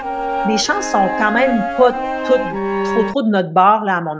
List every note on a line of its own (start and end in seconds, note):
0.00 0.62 A#3
0.00 0.64 C#4
0.00 0.63 A#4
0.00 0.63 G5
0.63 1.29 C4
0.63 1.27 D#4
0.63 1.88 G#4
0.63 1.26 G#5
1.26 1.89 C#4
1.26 1.90 C#4
1.26 1.88 F5
1.88 2.51 C4
1.88 2.49 D#4
1.88 2.54 C5
1.88 2.19 G5
2.22 2.52 G#5
2.49 3.13 G3
2.49 3.11 G4
2.49 3.14 C#5
2.49 3.14 A#5